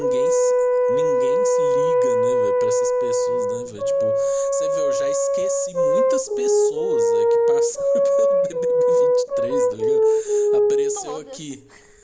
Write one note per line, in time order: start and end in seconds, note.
0.00 3.75 B4
3.77 5.74 C#5
5.74 6.24 C5
6.27 6.72 G#4
6.72 7.72 A#4
7.75 8.50 C#5
8.52 9.27 B4
9.28 9.49 C#5
9.49 9.74 B4
9.78 10.25 A4
10.25 11.00 G#4